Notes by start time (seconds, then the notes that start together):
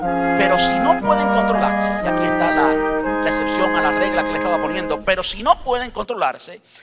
0.00 F3 C#4 G#4 F5
0.54 C4
1.00 G3 A#3 A#4 D#5
1.52 G#4
2.01 F3 D#4 G4
2.54 D#3
3.02 G#3 G#4 C5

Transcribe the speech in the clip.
pero si no pueden controlarse, y aquí está la, la excepción a la regla que le estaba poniendo, pero si no pueden controlarse,